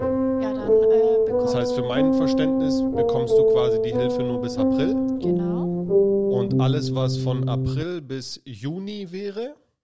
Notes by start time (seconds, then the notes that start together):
0.00 C4
0.66 A3
1.29 B3
1.94 C4
2.95 A#3
3.27 A3
3.91 B3
4.56 C4
5.22 F3
5.89 G3
6.49 C3